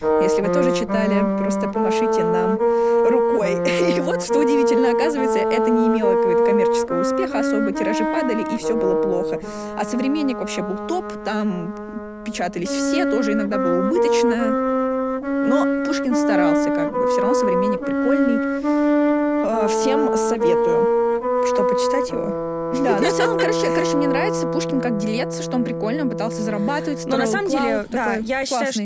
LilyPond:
\new Staff \with { instrumentName = "bassoon" } { \time 4/4 \tempo 4 = 70 dis8 f8 g4 a4 ais4 | f4 ais4 a4 ais4 | c'8 cis'8 dis'4 dis4 gis4~ | gis2~ gis8. cis'4 c'16~ |
c'16 ais8 c'4 cis'4 d'4 b16~ | b8. cis'4 d'4 a4 ais16~ | ais8. b4 e2~ e16~ | e1 | }